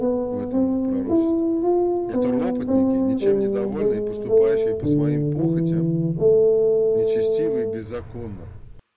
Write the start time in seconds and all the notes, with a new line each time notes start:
0.00 B3
0.52 C4
1.08 E4
1.62 F4
2.13 B3
2.67 C4
3.20 G3
3.78 G#3
4.28 A3
4.82 D3
5.35 E3
6.19 A3